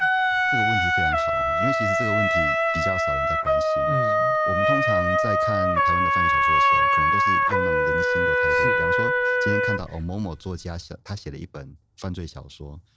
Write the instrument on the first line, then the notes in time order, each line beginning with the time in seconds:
trumpet
0.00 F#5
1.13 E5
3.45 D#5
5.76 C#5
7.51 B4